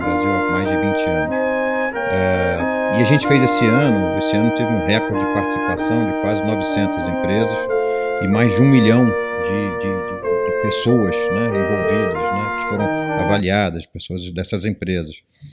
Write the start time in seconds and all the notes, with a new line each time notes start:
0.00 D4 F4 A#4 F5
0.62 D#4 G5
1.27 C4 C5 G#5
1.91 A#3 A#4 C#5 G5
2.56 C4 D#4 C5 G#5
3.20 D4 F4 A#4 F5
3.82 D#4 G5
5.10 D4 F4 G#5
5.76 D#4 G5
6.68 D4
7.01 C4 C5
7.35 A#3
7.65 A3 F4 F5
8.28 A#3 A#4 D5
10.21 A3 C5
10.85 A#3 A#4 D5
11.48 G3 G4 D#5
11.81 A3
12.13 A#3 F4 F5
12.77 D#3 D#4 G5
13.07 D4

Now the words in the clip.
Brasil há mais de 20 anos. Uh, e a gente fez esse ano, esse ano teve um recorde de participação de quase 900 empresas, e mais de um milhão de, de, de, de pessoas né, envolvidas, né, que foram avaliadas, pessoas dessas empresas.